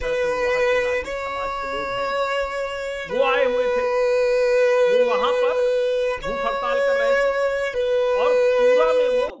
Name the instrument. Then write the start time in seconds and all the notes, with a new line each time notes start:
violin
0.00 B4
1.04 C#5
3.08 B4
6.22 C#5
7.73 B4